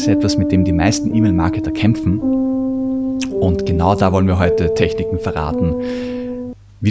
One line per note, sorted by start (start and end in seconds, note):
0.00 1.09 D4
1.11 2.20 D#4
2.21 3.30 C4
3.30 4.39 G3
4.40 5.48 A3
5.48 6.53 B3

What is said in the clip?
ist etwas, mit dem die meisten E-Mail-Marketer kämpfen. Und genau da wollen wir heute Techniken verraten, wie